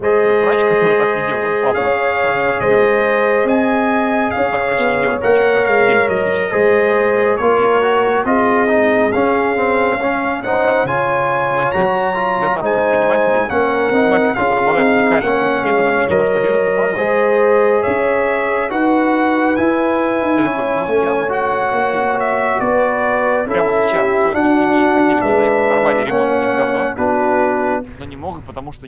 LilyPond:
<<
  \new Staff \with { instrumentName = "trumpet" } { \time 4/4 \tempo 4 = 69 dis''2 f''4 dis''4 | gis''4 f''4 fis''8 f''8 dis''4~ | dis''8 cis''4 dis''4 f''4. | fis''8 gis''4 ais''4 gis''4 fis''8~ |
fis''8 f''4 fis''8 f''8 dis''4.~ | dis''8 e''4 fis''4 gis''4.~ | gis''8 fis''4 e''8 d''4 e''4 | fis''4 e''4 fis''4 b'4 | }
  \new Staff \with { instrumentName = "horn" } { \time 4/4 c''2 cis''4 c''4 | dis''4 cis''2~ cis''8 c''8~ | c''8 ais'4 gis'2 cis''8 | c''8 cis''2 c''4 ais'8~ |
ais'8 gis'4 cis''2 c''8~ | c''8 cis''4 b'2 cis''8~ | cis''2 b'4 a'8 g'8 | fis'4 b'4 cis''4 fis'4 | }
  \new Staff \with { instrumentName = "trombone" } { \time 4/4 gis'1~ | gis'2 ais'4. gis'8~ | gis'8 f'8 fis'8 f'8 dis'8 cis'8 c'8 cis'8 | dis'8 f'4 fis'8 f'8 dis'4 cis'8 |
dis'8 f'8 dis'8 cis'4 ais'4 gis'8~ | gis'4. fis'4 e'4. | cis'8 fis'2~ fis'8 e'4 | d'2 cis'4 d'4 | }
  \new Staff \with { instrumentName = "tuba" } { \time 4/4 gis2 cis'4 gis4 | c'4 cis'8 b8 ais8 gis8 fis8 gis8~ | gis8 ais4 c'4 cis'4.~ | cis'8 cis4 fis4 gis4 ais8 |
c'8 cis'8 c'8 ais8 gis8 fis4 gis8~ | gis8 cis'4 dis'4 e'8. dis'16 cis'8 | a4 ais4 b4 cis'4 | d'4 gis4 ais4 b4 | }
>>